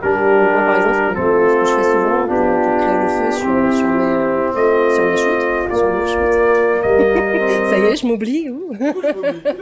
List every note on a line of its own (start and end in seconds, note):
0.00 1.17 G3
0.00 1.13 D4
0.00 1.13 G4
0.00 1.14 A#4
1.13 2.28 A3
1.13 2.26 C4
1.13 3.42 F4
1.13 2.28 A4
2.27 3.42 B3
2.27 3.40 D4
2.27 4.54 G4
3.42 4.54 C4
3.42 5.69 C4
3.42 4.55 E4
4.54 5.67 A3
4.54 6.84 F4
4.54 5.68 D#5
5.69 7.37 A#3
5.69 6.83 A#3
5.69 6.82 D5
6.82 7.93 G3
6.82 7.93 A#4
6.82 7.93 D#5
7.37 7.93 C4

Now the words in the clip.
Euh, moi par exemple ce que ce que je fais souvent pour pour créer le feu sur sur mes sur mes shoots, sur nos shoots. Ça y est, je m'oublie.